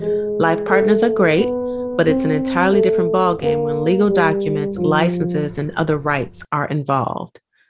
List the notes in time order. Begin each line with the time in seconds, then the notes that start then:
0.00 G#3
0.67 A3
1.36 B3
2.06 C4
2.71 A3
3.41 A#3
4.08 G3
4.77 F3